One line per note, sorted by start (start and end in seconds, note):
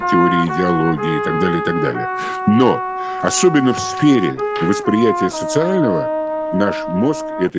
0.00 0.47 F4
0.48 0.97 F#4
0.97 1.94 G#4
1.94 4.35 F#4
4.37 4.84 G#4
4.84 5.31 F4
5.31 7.49 D#4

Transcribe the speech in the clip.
теории, идеологии и так далее, и так далее. Но особенно в сфере восприятия социального– наш мозг, это